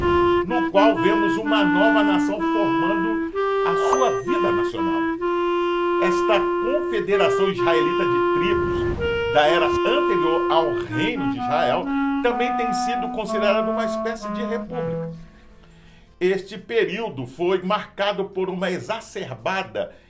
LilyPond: \new Staff \with { instrumentName = "clarinet" } { \time 4/4 \tempo 4 = 127 f'4 e'8 d'8 e'4 d'4~ | d'4 e'2 g'4~ | g'4 f'4 e'4 f'4~ | f'2. g'4 |
f'2. ais'4 | f'2. dis'8 cis'8 | b4 cis'4 b2 | a2 gis4 e4 | }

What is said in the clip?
no qual vemos uma nova nação formando a sua vida nacional. Esta confederação israelita de tribos da era anterior ao reino de Israel também tem sido considerada uma espécie de república. Este período foi marcado por uma exacerbada